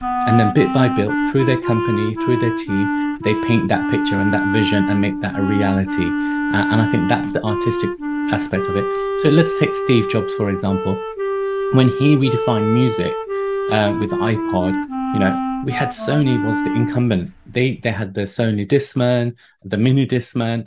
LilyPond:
\new Staff \with { instrumentName = "clarinet" } { \time 4/4 \tempo 4 = 113 b4 c'4 d'8 e'8 f'4 | e'4 d'4 e'4 d'4~ | d'2 cis'4 d'4~ | d'2 f'4 d'4 |
g'1 | a'4 g'2 a'4~ | a'4 g'4 e'8 f'8 e'8 d'8 | c'4. b8 a8 d'4. | }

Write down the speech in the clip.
And then bit by bit, through their company, through their team, they paint that picture and that vision and make that a reality. Uh, and I think that's the artistic aspect of it. So let's take Steve Jobs, for example. When he redefined music uh, with the iPod, you know, we had Sony was the incumbent. They they had the Sony Discman, the Mini Discman.